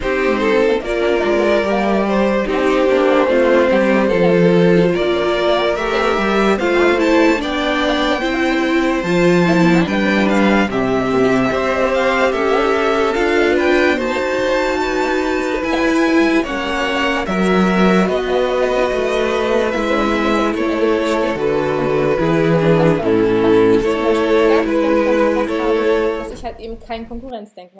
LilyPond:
<<
  \new Staff \with { instrumentName = "violin" } { \time 4/4 \tempo 4 = 73 c''4 d''2 c''4~ | c''2 d''4 e''4 | f''8 a''8 g''2 a''4 | g''8 f''8 e''4. f''8 e''4 |
f''8 g''8 a''2 gis''4 | fis''4 e''4 dis''2 | e''4 cis''4 b'2 | a'4 cis''4 b'4 cis''4 | }
  \new Staff \with { instrumentName = "violin" } { \time 4/4 g'8 a'8 ais'4. c''8 g'4 | f'8 g'8 a'4 ais'2 | c''4 d''4 c''2 | b'4 g'4 c''4 a'4~ |
a'8 b'8 c''4 b'2 | cis''4 ais'4 b'2~ | b'4 a'2 gis'4 | e'4 a'4 b'4 a'4 | }
  \new Staff \with { instrumentName = "viola" } { \time 4/4 dis'4 f'4 g'4 dis'8 d'8 | c'4 f'2 g'4 | f'8 e'8 d'4 e'4 f'8 e'8 | d'4 c'4 g'2 |
f'4 fis'2 e'4 | cis'4 fis'2. | e'2 fis'4 e'8 d'8 | cis'4 e'2. | }
  \new Staff \with { instrumentName = "cello" } { \time 4/4 c'4 ais8 gis8 g4 c'8 ais8 | a8 g8 f4 ais4 a8 g8 | a4 b4 c'4 f4 | g4 c4 c'4 cis'4 |
d'4 dis'2 e'4 | ais4 fis4 b4 a4 | gis4 a4 d4 e4 | a,4 a4 gis4 a4 | }
>>